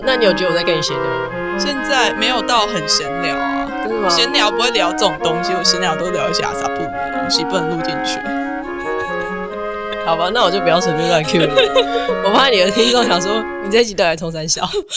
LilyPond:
<<
  \new Staff \with { instrumentName = "flute" } { \time 4/4 \tempo 4 = 139 c''1~ | c''4 dis''2 f''4~ | f''8 fis''8 gis''2 fis''4 | f''4 dis''2 f''4~ |
f''4 fis''2 f''8 fis''8 | gis''2 dis''2 | f''4 fis''4 gis''8 fis''8 f''4 | dis''2 cis''2 | }
  \new Staff \with { instrumentName = "oboe" } { \time 4/4 gis'2 ais'4 gis'4~ | gis'4. ais'8 c''4 cis''4~ | cis''8 c''8 cis''4 ais'4. c''8 | cis''2 c''4 cis''4 |
gis'4 ais'4 gis'2 | cis''2 c''2 | cis''2 dis''4. cis''8~ | cis''4 c''4 gis'2 | }
  \new Staff \with { instrumentName = "clarinet" } { \time 4/4 dis'4 f'4 g'4 f'4 | dis'2 gis'2 | cis'8 dis'8 f'2 dis'4 | f'4 ais'4 gis'2 |
cis'2 dis'4 cis'8 dis'8 | f'8 fis'8 gis'2.~ | gis'4 ais'4 gis'4. ais'16 b'16 | ais'4 gis'8 fis'8 f'2 | }
  \new Staff \with { instrumentName = "bassoon" } { \time 4/4 gis8 g8 f4 e4 f8 g8 | gis8 ais8 c'4 gis4 cis'4~ | cis'4 cis4 d'8 ais8 dis'4 | ais8 gis8 fis4 gis4 cis4 |
cis'8 c'8 ais4 c'4 cis'4 | cis8 dis8 f8 fis8 gis2 | cis'8 c'8 ais4 c'4 cis'4 | fis4 gis4 cis2 | }
>>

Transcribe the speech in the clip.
那你有觉得我在跟你闲聊吗？现在没有到很闲聊啊，真的吗？闲聊不会聊这种东西，我闲聊都聊一些阿萨布鲁的东西，不能录进去。好吧，那我就不要随便乱 Q 你了。我怕你的听众想说你这集都来冲三小，